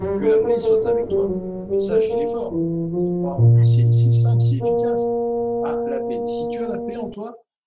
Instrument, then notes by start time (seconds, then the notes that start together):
tuba
0.00 G3
0.21 A3
0.43 A#3
0.62 A3
0.84 A#3
1.09 G3
1.28 F#3
1.69 G3
1.89 A3
2.09 A#3
2.50 E3
2.92 F3
3.37 A#2
4.60 A#3